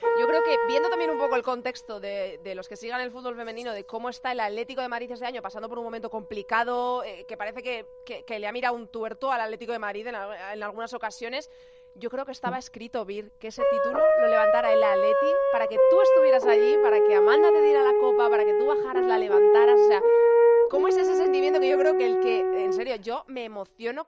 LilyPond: \new Staff \with { instrumentName = "horn" } { \time 4/4 \tempo 4 = 84 ais'2 b'2~ | b'1~ | b'1~ | b'1~ |
b'2. cis''8 dis''8~ | dis''8 cis''4. c''4 gis'4~ | gis'2~ gis'8 fis'8 gis'4 | ais'4 fis'2. | }